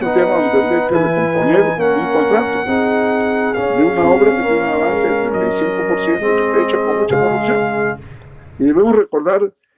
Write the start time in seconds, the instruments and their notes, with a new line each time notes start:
0.00 tuba B3, trombone D#4, horn B4, trumpet F#5
0.90 tuba E3, trombone E4, trumpet G#5
1.34 trombone D#4
1.76 tuba A#3, trombone C#4, horn A#4, trumpet F#5
2.66 tuba C4, trombone D#4, horn G#4
3.53 trombone C#4, tuba C#4, trumpet F5
4.02 tuba C4
4.42 tuba A#3, horn A#4
4.89 tuba G#3
5.32 tuba F#3, trumpet D#5
6.18 tuba G#3, trombone C4, horn G#4
7.09 tuba C#3, trombone G#3, trumpet F5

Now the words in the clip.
un tema donde hay que recomponer un contrato de una obra que tiene un avance del 35% que está hecho con mucha corrupción. Y debemos recordar